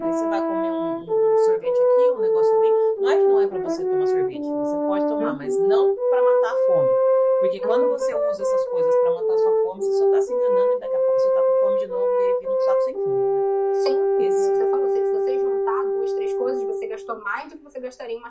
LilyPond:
\new Staff \with { instrumentName = "horn" } { \time 4/4 \tempo 4 = 111 e'2 a'4 b'4 | a'4. g'4 fis'16 e'16 fis'4 | d'2 g'4 b'4 | c''2 b'8. c''16 d''8 c''8 |
b'4 a'4 g'4 b'4 | c''2 b'4 c''4 | g'1~ | g'1 | }